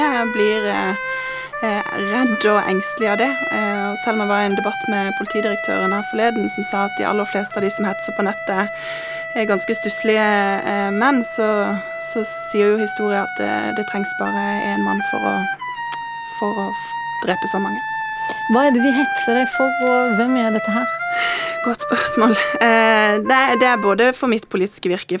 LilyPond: \new Staff \with { instrumentName = "trumpet" } { \time 4/4 \tempo 4 = 80 b'4 c''4 d''2 | e''4 fis''4 g''4 e''4 | fis''2 e''2~ | e''1~ |
e''4 fis''2 a''4 | g''8. b''16 ais''2 a''4~ | a''4 g''4 f''4 e''4 | f''8 e''8 d''2 c''4 | }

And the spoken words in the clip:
Jeg blir redd og engstelig av det. Selv om jeg var i en debatt med politidirektøren her forleden, som sa at de aller fleste av de som hetser på nettet, er ganske stusslige menn, så, så sier jo historien at det, det trengs bare én mann for å for å drepe så mange. Hva er det de hetser deg for, og hvem er dette her? Godt spørsmål. Eh, det er både for mitt politiske virke